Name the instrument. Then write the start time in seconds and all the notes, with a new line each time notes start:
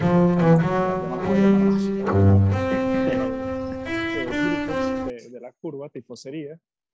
double bass
0.00 F3
0.40 E3
0.61 F#3
1.25 G3
2.10 G2
2.52 C4
3.86 E4
4.30 D4
4.68 C4